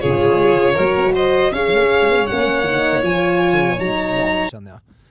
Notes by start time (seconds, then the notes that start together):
0.00 C#3 F4 G#4 C#5
0.74 F#3 F#4 A#4
1.14 C5 D#5
1.51 C#4 G#4 C#5 F5
2.26 A#3 C#4 F#5
2.67 D#4
3.02 F3 F4 G#5
3.76 F#3 D#4 A#5